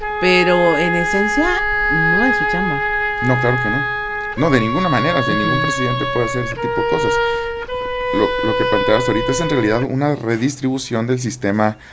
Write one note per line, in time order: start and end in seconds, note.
0.00 4.36 G#4
4.36 6.55 C#5
6.56 7.65 A#4
7.68 9.85 B4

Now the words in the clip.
pero en esencia no es su chamba. No, claro que no. No, de ninguna manera, de ningún presidente puede hacer ese tipo de cosas. Lo, lo que planteabas ahorita es en realidad una redistribución del sistema